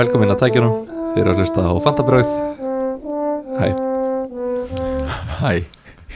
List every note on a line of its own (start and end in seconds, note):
0.00 0.42 B3
0.43 0.86 A3
0.87 1.71 E4
1.71 2.56 D4
2.56 2.99 C4
3.01 3.44 D4
3.44 4.29 C4
4.29 4.67 B3
4.67 5.10 C4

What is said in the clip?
Velkomin að tækjunum. Þið eru að hlusta á Fantabröð Hæ. Hæ.